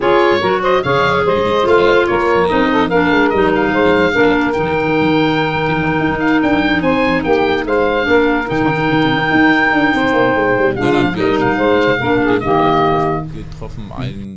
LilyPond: <<
  \new Staff \with { instrumentName = "oboe" } { \time 4/4 \tempo 4 = 145 cis''4. dis''8 f''4 dis''4 | f''4 cis''4 dis''4 f''4 | dis''8 f''2~ f''8 g''4~ | g''2. f''8 g''8~ |
g''8 gis''4 g''4 f''4.~ | f''8 g''2.~ g''8~ | g''2 f''4 dis''8 f''8~ | f''2 dis''2 | }
  \new Staff \with { instrumentName = "saxophone" } { \time 4/4 gis'4 ais'8 c''8 cis''4 c''4~ | c''4 ais'4. a'8 ais'4~ | ais'4 c''4 ais'2~ | ais'1~ |
ais'8 c''4 g'4 c''4 ais'8~ | ais'1 | c''2 f'4 ais'4 | c''4 ais'8 gis'8 g'2 | }
  \new Staff \with { instrumentName = "clarinet" } { \time 4/4 f'4 fis'4 gis'2 | f'2 dis'4 d'4 | dis'2 d'4 dis'4~ | dis'1~ |
dis'2.~ dis'8 d'8~ | d'8 dis'2.~ dis'8~ | dis'2 d'4 dis'4~ | dis'4 d'4 ais2 | }
  \new Staff \with { instrumentName = "tuba" } { \time 4/4 cis'4 fis4 cis4 gis4 | a4 ais4 c'4 ais8 gis8 | g4 gis4 ais4 dis4~ | dis2~ dis8 dis'4 d'8~ |
d'8 c'4 ais4 gis4 ais8~ | ais8 dis2 dis'4 d'8 | c'8 ais8 gis8 g8 gis8 f8 g4 | gis4 ais4 dis2 | }
>>